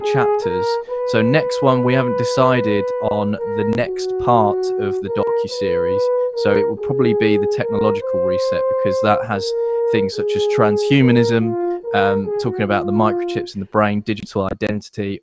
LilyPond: \new Staff \with { instrumentName = "horn" } { \time 4/4 \tempo 4 = 142 gis'4 ais'4 b'2~ | b'1 | ais'4 fis'2. | ais'4 b'2 ais'4 |
gis'2 ais'4 c''4~ | c''2 ais'2 | gis'2 ais'4 f'4 | ais'4 gis'8 fis'8 f'2 | }